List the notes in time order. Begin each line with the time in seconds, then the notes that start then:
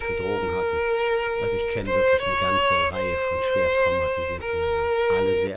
0.00 A#4
1.86 C5
2.19 C#5
2.93 C5
4.41 A#4